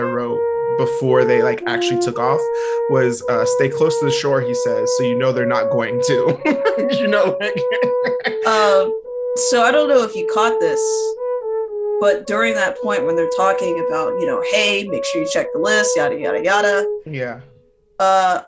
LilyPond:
\new Staff \with { instrumentName = "horn" } { \time 4/4 \tempo 4 = 113 c''8 ais'4. a'4 f'4 | ais'2 b'4 ais'4 | b'2 cis''4 b'4 | cis''2 b'4. a'8~ |
a'4 b'2 a'4~ | a'4 b'8 a'8 gis'4 cis''4 | b'1 | cis''4 b'4. a'8 gis'4 | }